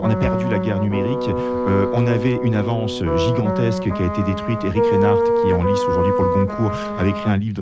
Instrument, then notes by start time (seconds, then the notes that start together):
bassoon
0.00 F#3
0.89 B2
3.04 E3
3.42 F#3
3.88 G#3
4.74 A#3
5.60 B3
6.46 G#3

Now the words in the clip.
On a perdu la guerre numérique. Euh, on avait une avance gigantesque qui a été détruite. Eric Reinhardt, qui est en lice aujourd'hui pour le Goncourt, avait écrit un livre de